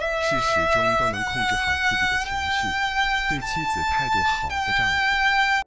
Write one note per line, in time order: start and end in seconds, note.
0.00 1.13 E5
1.13 2.25 F#5
2.25 3.38 G5
3.41 4.49 A5
4.49 5.62 G5